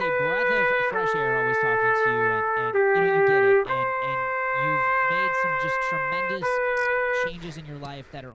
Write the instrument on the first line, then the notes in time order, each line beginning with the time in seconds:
trumpet
0.00 B4
0.93 A4
2.74 G4
3.68 C5
6.41 B4